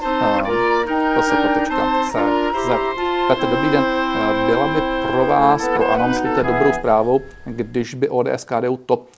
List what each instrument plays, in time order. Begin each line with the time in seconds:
0.00 bassoon C4, clarinet D#4, oboe C5, flute A5
0.44 bassoon A#3, clarinet F4, oboe D5, flute A#5
0.84 clarinet D#4, bassoon D#4, oboe A#4, flute G5
1.27 bassoon D4
1.69 bassoon C4, oboe C5, flute A5
2.10 bassoon D4, clarinet F4, oboe A#4, flute A#5
2.52 bassoon E4, clarinet G4, oboe C5
2.96 bassoon F4, clarinet F4, flute A5
3.35 bassoon C4, clarinet E4, flute G5
5.16 bassoon B3
5.35 bassoon A3
5.57 bassoon B3, oboe A4, flute F#5
5.80 oboe C5
5.97 bassoon B2, clarinet D#4, oboe B4
6.24 oboe A4
6.39 bassoon E3, clarinet B3, oboe G#4, flute E5